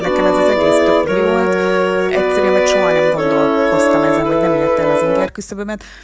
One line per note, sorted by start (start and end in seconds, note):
0.00 1.07 B3
0.00 0.52 D4
0.00 0.54 F#4
0.00 1.05 D5
0.52 1.04 E4
0.52 1.05 G#4
1.05 2.12 F#3
1.05 3.15 F#4
1.05 2.10 A#4
1.05 2.12 C#5
2.12 3.17 B3
2.12 3.16 B4
2.12 3.17 D5
3.16 3.70 C#4
3.16 4.75 E4
3.16 5.26 A4
3.16 4.22 C#5
3.70 4.22 D4
4.22 5.27 E4
4.22 5.29 B4
4.76 5.01 D4
5.01 5.28 C#4